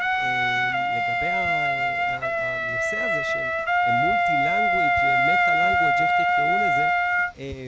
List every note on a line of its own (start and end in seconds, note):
0.00 0.73 F#5
0.73 2.19 F5
2.21 3.66 E5
3.66 7.31 F5